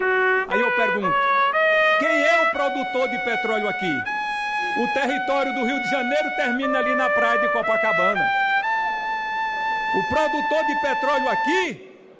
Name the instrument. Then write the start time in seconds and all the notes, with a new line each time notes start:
trumpet
0.00 F#4
0.50 B4
1.02 C#5
1.53 D#5
2.02 E5
2.54 F#5
4.05 G#5
5.08 F#5
6.61 D5
7.62 E5
8.14 G5
8.62 A5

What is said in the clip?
Aí eu pergunto: quem é o produtor de petróleo aqui? O território do Rio de Janeiro termina ali na praia de Copacabana. O produtor de petróleo aqui